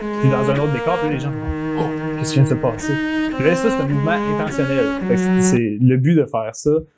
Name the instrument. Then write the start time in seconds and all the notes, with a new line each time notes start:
cello
0.00 G#3
0.58 A#3
1.12 D#3
2.80 D#4
3.31 C4
3.91 G#3
4.50 C#4
5.01 F#3